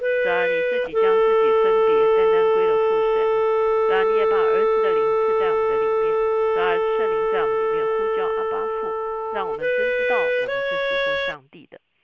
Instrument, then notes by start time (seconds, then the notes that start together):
clarinet
0.00 B4
0.92 A4
9.60 B4
10.47 C#5